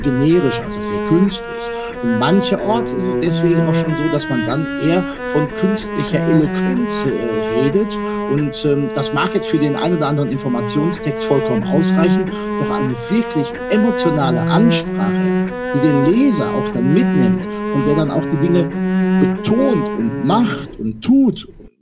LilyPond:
\new Staff \with { instrumentName = "cello" } { \time 4/4 \tempo 4 = 93 b8 ais8 gis4 ais4 b4 | b,4 e4 e'8 dis'8 cis'4 | b8 a8 gis8 e8 fis8 gis8 a4 | gis4 a2. |
gis4 a4 fis4 gis4 | ais4 b4 e4 fis4 | b4 gis4 fis4 gis4 | cis4 fis4 gis4 cis4 | }